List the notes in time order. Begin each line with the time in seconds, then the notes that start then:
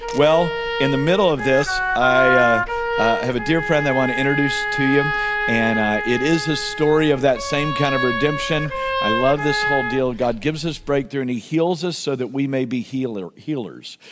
0.00 A#4
1.38 G#4
1.65 F#4
1.99 F4
2.66 A#4
3.37 G#4
7.35 C#5
8.69 C5
9.37 G#4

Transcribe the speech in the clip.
Well, in the middle of this, I uh, uh, have a dear friend that I want to introduce to you, and uh, it is a story of that same kind of redemption. I love this whole deal. God gives us breakthrough, and He heals us so that we may be healer, healers.